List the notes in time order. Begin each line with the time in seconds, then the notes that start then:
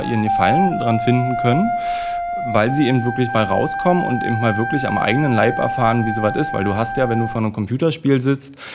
0.00 G#5
0.25 G5
0.69 F5
2.66 G5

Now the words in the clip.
ihren Gefallen dran finden können, weil sie eben wirklich mal rauskommen und eben mal wirklich am eigenen Leib erfahren, wie sowas ist. Weil du hast ja, wenn du vor einem Computerspiel sitzt,